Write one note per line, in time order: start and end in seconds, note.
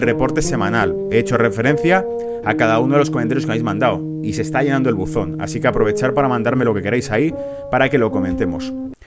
0.01 0.42 D#3
0.43 0.79 F3
0.79 1.60 G3
1.62 2.43 A#3
2.43 5.68 D#3
5.68 6.47 G#3
6.47 7.28 C#3
7.29 8.09 C#4
8.09 8.90 C4